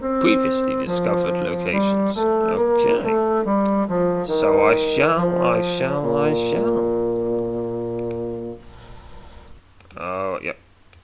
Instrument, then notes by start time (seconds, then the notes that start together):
bassoon
0.00 C4
0.86 F3
1.71 G3
2.14 A3
2.56 A#3
3.04 A3
3.44 G3
3.88 F3
4.26 D#3
5.15 F3
6.00 A#2